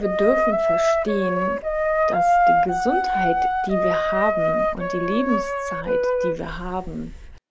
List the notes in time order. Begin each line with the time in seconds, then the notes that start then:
0.00 D#5
0.51 E5
1.06 C#5
1.62 D#5
2.13 F5
2.66 F#5
3.68 D#5
4.78 C#5
5.85 B4